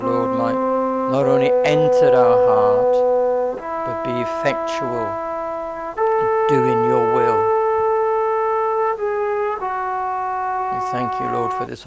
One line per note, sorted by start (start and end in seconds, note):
0.00 1.17 C4
1.17 3.57 B3
3.58 5.96 E4
5.96 8.96 A4
8.97 9.57 G#4
9.60 11.67 F#4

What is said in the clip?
Lord, might not only enter our heart, but be effectual and doing your will. We thank you, Lord, for this